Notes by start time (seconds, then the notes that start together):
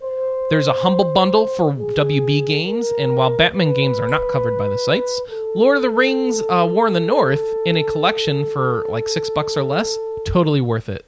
0.00 C5
1.76 G#4
2.64 A#4
3.52 B4
5.28 A4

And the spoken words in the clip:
There's a humble bundle for WB games, and while Batman games are not covered by the sites, Lord of the Rings: uh, War in the North in a collection for like six bucks or less, totally worth it.